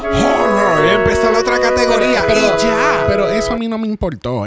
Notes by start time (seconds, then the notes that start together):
0.00 C#4 G#4 C#5 E5
0.37 B3
0.73 A#3 F#4
1.43 B3 B4 D#5
2.15 E3 G#4 E5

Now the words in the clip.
Horror. Y empezó la otra categoría. Pero- y ya. Pero eso a mí no me importó.